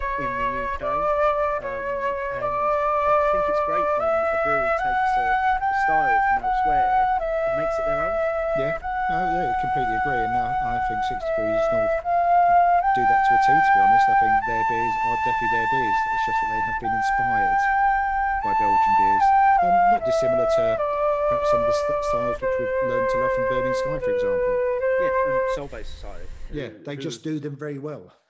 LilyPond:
\new Staff \with { instrumentName = "flute" } { \time 4/4 \tempo 4 = 75 cis''4 d''4 cis''4 d''4~ | d''4 e''4 fis''4 g''4 | fis''4 e''2 fis''4~ | fis''2 e''4 f''4 |
g''2 a''2~ | a''4 g''2 a''4 | g''8 f''8 e''4 d''2 | c''2 b'4 c''4 | }